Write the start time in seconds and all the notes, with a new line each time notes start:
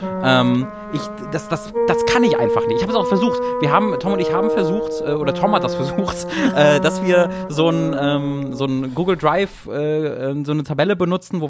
0.00 F#3
0.59 G#3
1.73 A#3
2.85 B3
4.03 D#3
5.20 F3
6.35 F#3
7.51 C#3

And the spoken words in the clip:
Ähm, ich, das, das, das kann ich einfach nicht. Ich habe es auch versucht. Wir haben, Tom und ich haben versucht, äh, oder Tom hat das versucht, äh, dass wir so ein, ähm, so ein Google Drive, äh, äh, so eine Tabelle benutzen, wo